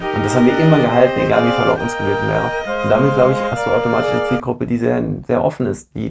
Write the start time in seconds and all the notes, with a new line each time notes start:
0.00 D#4 G4 A#4 D#5
0.47 D4
0.88 C4 C5
1.31 G#4 D5 F5
1.75 A#3 A#4 D#5 G5
2.65 G#3 C5 F5
3.52 A#3 A#4 D5
3.97 G#4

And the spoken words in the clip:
Und das haben wir immer gehalten, egal wie verlockend es gewesen wäre. Und damit, glaube ich, hast du automatisch eine Zielgruppe, die sehr, sehr offen ist, die,